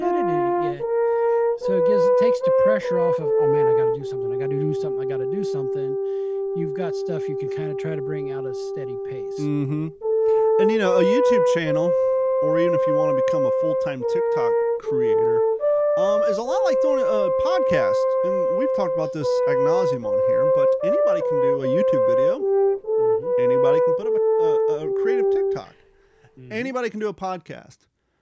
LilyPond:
\new Staff \with { instrumentName = "horn" } { \time 4/4 \tempo 4 = 75 f'4 ais'4 b'4 c''8 b'8 | a'4 g'2.~ | g'1~ | g'8 a'4 b'4 c''4.~ |
c''4. ais'4 a'4 d''8~ | d''8 c''2.~ c''8 | b'4 c''4 d''8 b'8 c''4 | g'8 a'8 b'4 a'4 g'4 | }